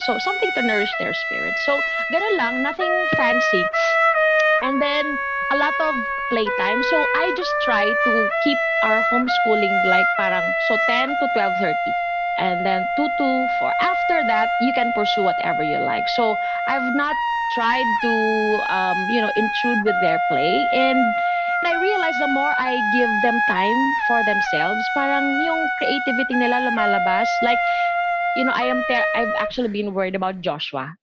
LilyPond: \new Staff \with { instrumentName = "trumpet" } { \time 4/4 \tempo 4 = 65 fis''4 e''2 dis''4 | e''8 dis''8 cis''2 b'4 | d''4 e''4 f''4 e''4 | f''1~ |
f''2~ f''8 ais''4 gis''8~ | gis''4. f''2 fis''8~ | fis''8 gis''4 ais''8 gis''8 fis''4.~ | fis''8 gis''8 f''2 dis''4 | }